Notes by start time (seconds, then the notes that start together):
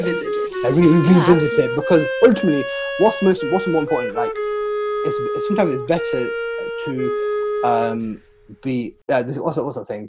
0.00 A#4
0.23 G#4
0.50 F#4
0.77 F4
1.27 A#4
1.79 C5
2.32 C#5
3.36 A#4
3.86 B4
4.13 A4
4.34 G#4
5.94 A#4
6.95 G#4